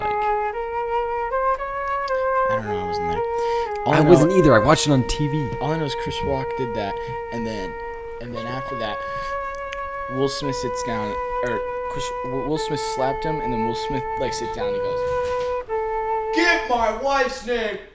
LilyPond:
\new Staff \with { instrumentName = "flute" } { \time 4/4 \tempo 4 = 115 gis'4 ais'4. c''8 cis''4 | c''4 gis'4 ais'4 gis'4 | c''4 ais'2.~ | ais'2.~ ais'8. b'16 |
cis''1 | b'1 | a'1 | b'2 a'2 | }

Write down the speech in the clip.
Like I don't know. I wasn't there. All I know, wasn't either. I watched it on TV. All I know is Chris Rock did that, and then, and then after that, Will Smith sits down, or Chris Will Smith slapped him, and then Will Smith like sit down. And he goes, "Get my wife's name